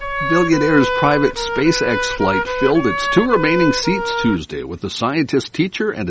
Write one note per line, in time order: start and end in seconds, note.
0.00 0.51 C#5
0.51 1.34 B4
1.35 1.62 A#4
1.64 2.18 B4
2.18 2.45 A#4
2.45 2.73 B4
2.74 3.29 C#5
3.29 3.83 B4
3.83 4.37 A#4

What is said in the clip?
billionaire's private SpaceX flight filled its two remaining seats Tuesday with a scientist teacher and